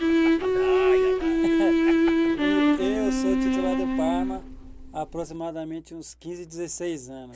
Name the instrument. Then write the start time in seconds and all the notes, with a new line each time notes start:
viola
0.00 E4
0.40 F#4
1.21 E4
2.37 D4
2.78 C4